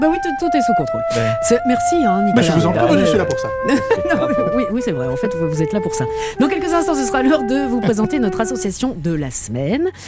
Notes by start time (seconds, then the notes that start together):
0.00 G5
0.40 F5
0.80 E5
1.58 F5
2.36 E5
2.77 D5
3.18 C5
3.93 D5
4.76 B4
5.54 A4
6.35 G4
7.92 F#4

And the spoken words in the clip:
Bah oui, tout, tout est sous contrôle. Ouais. Merci, hein, Mais Nicolas. je vous en prie, Ah, moi, je suis là pour ça. Non, oui, oui c'est vrai. En fait, vous, vous êtes là pour ça. Dans quelques instants, ce sera l'heure de vous présenter notre association de la semaine.